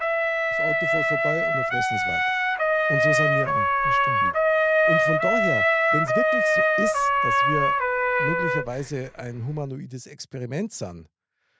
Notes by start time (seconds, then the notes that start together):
0.00 E5
1.70 F#5
2.58 D#5
3.45 C#5
4.34 D#5
5.19 E5
6.07 D#5
6.94 C#5
7.79 B4